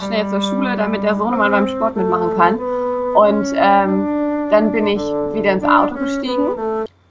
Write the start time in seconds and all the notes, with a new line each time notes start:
0.00 G3
1.29 C4
1.94 A3
2.56 B3
3.20 C#4
3.83 D4
4.93 D3
5.60 D4
5.93 C#4
6.24 B3
6.55 A3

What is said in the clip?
schnell zur Schule, damit der Sohn mal beim Sport mitmachen kann. Und ähm, dann bin ich wieder ins Auto gestiegen